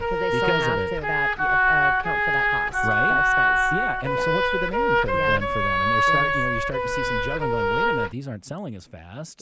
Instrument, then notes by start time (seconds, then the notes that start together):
oboe
0.00 A#4
1.02 G#4
1.37 F#4
2.03 G#4
2.72 F#4
4.04 B4
4.72 A#4
5.06 C5
5.40 C#5
6.72 B4
7.39 A#4